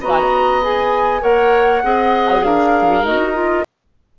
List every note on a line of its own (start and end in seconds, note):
0.00 1.21 B3
0.00 0.62 F#4
0.00 1.21 D#5
0.00 0.63 A#5
0.62 1.20 G#4
0.62 1.22 G#5
1.20 1.83 A#3
1.20 1.81 A#4
1.20 1.82 C#5
1.20 2.44 F#5
1.83 2.44 C4
1.83 3.04 G#4
1.83 2.45 D#5
2.44 3.03 D4
2.44 3.65 A#4
2.44 3.04 F5
3.03 3.64 D#4
3.03 3.34 F#4
3.03 3.65 D#5
3.34 3.64 F4